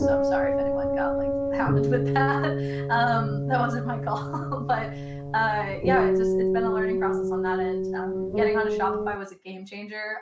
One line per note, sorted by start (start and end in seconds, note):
0.00 1.66 C#4
1.66 5.82 C#3
5.84 8.33 F#3
8.33 9.16 G#3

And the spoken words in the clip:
So I'm sorry if anyone got like hounded with that. Um, that wasn't my call, but uh, yeah, it's just it's been a learning process on that end. Um, getting onto Shopify was a game changer.